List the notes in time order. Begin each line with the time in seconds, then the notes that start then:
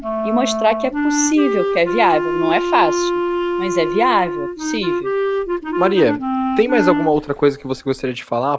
0.00 A3
0.91 D4
1.34 G4
1.83 F4
4.56 D#4
4.79 F4
5.02 G4
5.46 F4
5.62 D#4
5.71 F4
5.93 D#4
6.05 D4
6.18 C4
6.65 D4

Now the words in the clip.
e mostrar que é possível, que é viável. Não é fácil, mas é viável, é possível. Maria, tem mais alguma outra coisa que você gostaria de falar?